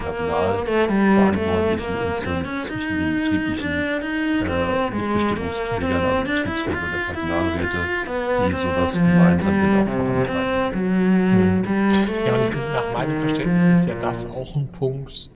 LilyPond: \new Staff \with { instrumentName = "cello" } { \time 4/4 \tempo 4 = 134 ais4. a8 g4 a4 | ais4 c'8 cis'8 dis'2 | d'4 dis'4 c'4 gis4 | ais4 c'4 d'8 e'8 f'4 |
e'4 f'4 b4 c'4 | f4 g4 c4 c'4 | fis2 g4 a4 | ais4 dis4 f4 ais,4 | }